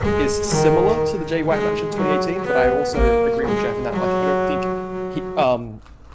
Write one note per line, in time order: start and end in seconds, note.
0.03 0.51 G#3
0.51 1.50 D#3
1.50 1.97 G#3
1.97 2.44 F#3
2.44 2.94 B3
2.94 3.43 A#3
3.47 3.94 G#3
3.94 5.41 F#3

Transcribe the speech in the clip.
is similar to the Jay White match in 2018, but I also agree with Jeff in that like I don't think he um,